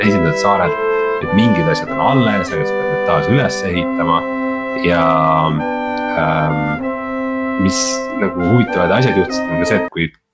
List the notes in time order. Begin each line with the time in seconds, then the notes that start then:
0.00 G3 E4 B4 E5
0.61 A3 A4 C5
1.22 B3 D4 G4 D5
1.86 C4 E5
2.47 G3 B3 D5
3.72 C4 E5
5.55 B3 D4 G5
6.49 F5
6.78 C4 E5
8.38 F5
8.66 B3 D4 G5
9.28 C4 D#4 D#5
9.62 A4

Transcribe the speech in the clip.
esimeselt saarelt. Et mingid asjad on alles, aga sa pead need taas üles ehitama ja ähm,. mis nagu huvitavad asjad juhtusid, on ka see, et kui,